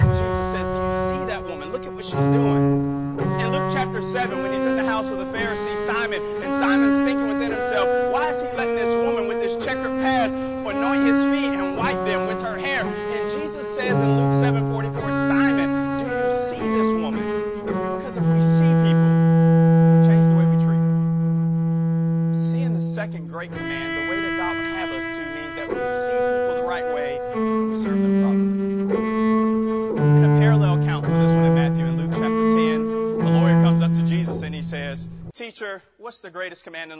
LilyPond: \new Staff \with { instrumentName = "double bass" } { \time 4/4 \tempo 4 = 56 fis2 cis4 fis4 | c'4 gis4 cis'4 b4 | ais4 c'4 cis'4 fis4 | gis4 cis4 cis'4 b8 a8 |
gis8 fis8 e2.~ | e2 e'2 | b4. a8 g4 a4 | d4 e4 a4 e4 | }